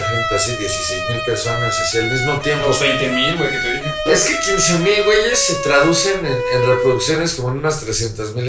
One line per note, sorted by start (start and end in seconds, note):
0.00 0.47 E5
0.47 1.43 D#5
1.45 1.91 E5
1.91 2.39 F#5
2.41 3.10 D#5
3.10 3.34 E5
3.35 3.81 F#5
3.81 4.29 D#5
4.30 4.78 E5
4.79 5.27 D#5
5.29 6.23 C#5
6.23 7.19 B4